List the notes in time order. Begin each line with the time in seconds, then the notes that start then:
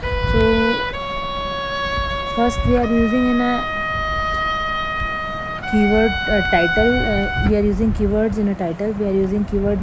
0.02 B4
0.92 C#5
2.82 D#5
5.62 F#5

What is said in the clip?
So first we are using in a keyword uh, title uh, we are using keywords in a title we are using keywords